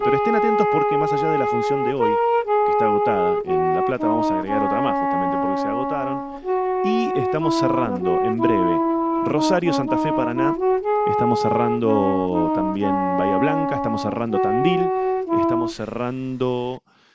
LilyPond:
\new Staff \with { instrumentName = "saxophone" } { \time 4/4 \tempo 4 = 122 gis'1 | ais'4 gis'2 fis'4 | dis'4 cis'2.~ | cis'4 fis'2 e'4 |
b16 fis'8. e'2 dis'8 cis'8 | dis'4 e'8 fis'8 gis'2 | cis'4 dis'4 cis'2~ | cis'4 fis'2 e'4 | }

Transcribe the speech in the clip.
Pero estén atentos porque más allá de la función de hoy, que está agotada. En La Plata vamos a agregar otra más, justamente porque se agotaron. Y estamos cerrando en breve Rosario, Santa Fe, Paraná. Estamos cerrando también Bahía Blanca, estamos cerrando Tandil, estamos cerrando...